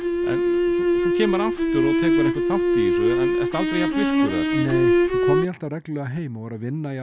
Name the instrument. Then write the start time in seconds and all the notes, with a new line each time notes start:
viola
0.00 F4
1.57 E4
2.34 F4
3.52 D#4
3.91 C#4
4.28 D#4
4.70 F4
5.08 F#4